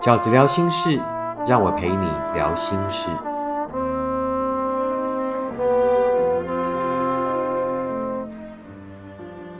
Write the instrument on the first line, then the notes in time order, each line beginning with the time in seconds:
trombone
0.00 F4
0.93 E4
1.36 D4
1.86 E4
3.22 D4
3.69 C4
5.54 B3
6.44 C4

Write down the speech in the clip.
饺子聊心事，让我陪你聊心事。